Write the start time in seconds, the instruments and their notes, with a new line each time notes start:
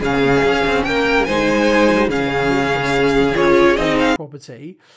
0.00 cello C#3, viola C#4, violin G#4 F5
0.43 cello C#4
0.66 cello C4
0.83 cello A#3, violin A#4 G5
1.23 cello G#3, viola D#4, violin C5 G#5
2.08 cello C#3, viola C#4, violin G#4 F5
3.34 cello C#4, viola F4, violin C#5
3.76 cello C4, viola D#4, violin D#5
3.99 violin F5